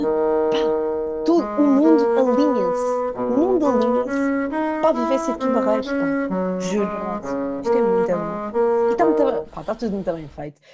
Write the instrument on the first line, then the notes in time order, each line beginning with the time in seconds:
bassoon
0.00 D#3
1.37 G#3
1.82 A#3
2.23 B3
3.14 B2
3.63 B3
4.05 C#4
4.50 D#4
4.93 E4
5.39 C4
5.84 C#4
6.29 F#3
6.76 G#3
7.21 C#3
7.63 A#3
8.10 G#3
8.52 A#3
8.98 D#3